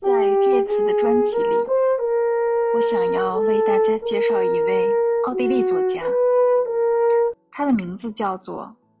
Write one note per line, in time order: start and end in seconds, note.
0.02 0.66 G4
0.66 1.32 G#4
1.32 1.65 A#4
1.67 1.98 C5
1.98 3.32 A#4
3.32 3.98 A4
4.02 5.31 A#4
5.31 5.98 F#4
6.01 6.65 B4
6.65 7.32 A#4